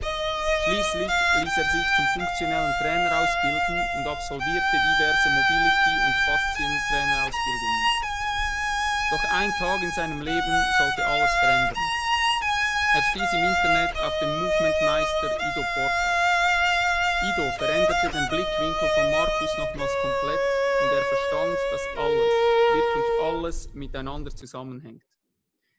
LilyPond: \new Staff \with { instrumentName = "violin" } { \time 4/4 \tempo 4 = 82 dis''4. f''8 g''4 f''4~ | f''2 g''2~ | g''4 gis''4 ais''4 gis''4~ | gis''2 fis''4 f''4 |
ais''4 gis''4 f''4 dis''4~ | dis''4 f''2. | dis''8 f''16 fis''16 dis''2 cis''4~ | cis''2 ais'2 | }